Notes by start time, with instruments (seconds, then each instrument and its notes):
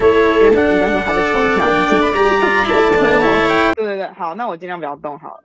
0.00 tuba A3, cello E4, viola A4, trumpet C#5
0.53 tuba D4, cello D4, trumpet F#5
1.06 cello A4, viola D5
1.33 tuba C4
1.60 tuba A#3, cello D4, trumpet G5
1.88 tuba A3
2.01 trumpet B5
2.13 tuba G3, cello G4, trumpet A#5
2.42 cello F4
2.65 cello E4, trumpet A5
2.72 tuba A3
2.96 cello D4
3.20 cello E4, viola C#5
3.49 trumpet G5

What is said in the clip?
因为应该说他在床上，所以我、哦、对对对，好，那我尽量不要动好了。